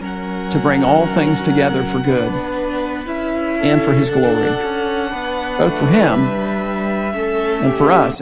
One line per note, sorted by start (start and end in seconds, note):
0.00 2.04 F#3
0.00 2.04 C#4
0.00 2.03 A#4
0.00 3.07 F#5
2.06 3.06 B3
2.06 3.05 D4
2.06 3.58 B4
3.05 4.08 C#4
3.05 4.07 E4
3.05 4.08 E5
3.58 5.10 A4
4.08 7.12 D4
4.08 4.60 D4
4.08 6.11 F#5
4.62 5.12 C#4
5.10 5.63 B3
5.10 7.14 B4
5.63 6.12 A3
6.11 7.13 G3
6.11 8.15 E5
7.12 8.15 A3
7.12 8.14 C#4
7.12 7.64 A4
7.64 8.15 G4